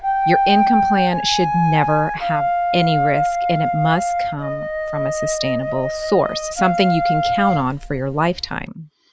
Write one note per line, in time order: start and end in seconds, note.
0.00 1.09 G5
1.10 2.19 G#5
2.20 4.36 F5
4.36 6.54 D#5
6.54 7.63 F5